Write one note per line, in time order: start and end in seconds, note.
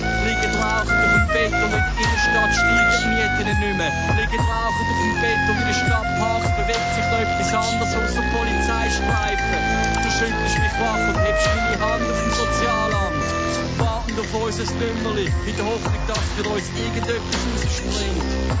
0.01 0.87 F#5
0.87 1.27 F5
1.27 1.48 D#5
1.51 1.69 F5
1.69 1.91 F#5
1.96 2.15 A#5
2.15 2.56 G#5
2.56 2.99 F5
2.99 3.42 F#5
3.43 4.29 G#5
4.30 5.15 A#5
5.15 5.56 G#5
5.56 5.99 F#5
6.02 8.14 F5
8.14 8.99 G#5
9.00 10.29 G5
10.29 10.72 G#5
10.73 10.93 G5
10.93 11.14 F5
11.15 11.55 D#5
11.55 11.77 F5
11.79 11.99 D#5
11.99 13.70 D5